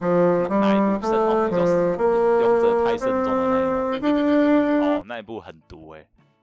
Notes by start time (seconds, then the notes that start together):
0.00 F3
0.49 G3
1.01 A3
1.50 F3
1.97 A#3
3.00 C4
4.00 D4